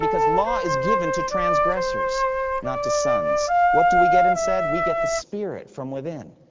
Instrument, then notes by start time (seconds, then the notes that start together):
flute
0.00 A4
0.45 C5
1.30 D5
1.75 C5
2.63 D5
3.47 F5
4.34 E5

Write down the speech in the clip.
Because law is given to transgressors, not to sons. What do we get instead? We get the Spirit from within.